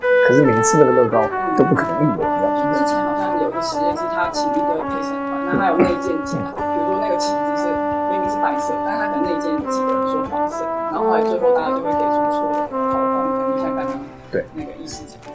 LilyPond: \new Staff \with { instrumentName = "trombone" } { \time 4/4 \tempo 4 = 137 b'4 a'4. g'8 fis'4 | e'4 d'2. | e'8 d'8 e'4 d'4 cis'4~ | cis'2. d'4~ |
d'1~ | d'2 c'4. d'8 | e'4 a4 b8 c'8 d'4~ | d'4 c'2. | }